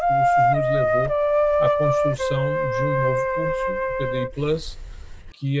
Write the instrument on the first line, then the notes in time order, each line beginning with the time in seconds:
flute
0.00 F5
0.54 D#5
1.08 D5
2.18 C5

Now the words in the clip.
cursos nos levou à construção de um novo curso, o PDI Plus, que